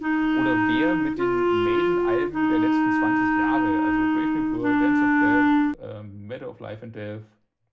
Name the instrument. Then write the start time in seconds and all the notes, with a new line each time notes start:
clarinet
0.00 D#4
1.16 F4
2.31 D#4
4.60 D4